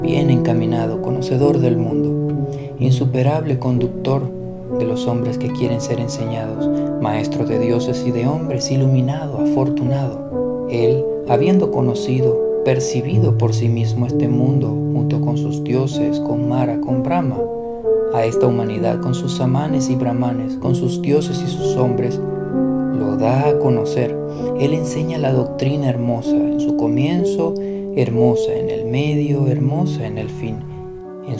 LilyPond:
\new Staff \with { instrumentName = "tuba" } { \time 4/4 \tempo 4 = 64 e4 fis8 e8 d8 cis8 b,4 | fis4 b4 cis'4 d'4 | b4 cis'4 d'8 cis'8 b8 a8 | gis4 a4 a,4 d4~ |
d4 d'4 c'8 ais8 a8 g8 | f4 c'4 f4 g4 | c'4 a4 b4 cis'4 | d'4 g4 a4 d4 | }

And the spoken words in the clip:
bien encaminado, conocedor del mundo, insuperable conductor de los hombres que quieren ser enseñados, maestro de dioses y de hombres, iluminado, afortunado. Él, habiendo conocido, percibido por sí mismo este mundo junto con sus dioses, con Mara, con Brahma, a esta humanidad con sus amanes y brahmanes, con sus dioses y sus hombres, lo da a conocer. Él enseña la doctrina hermosa en su comienzo, hermosa en el medio, hermosa en el fin, en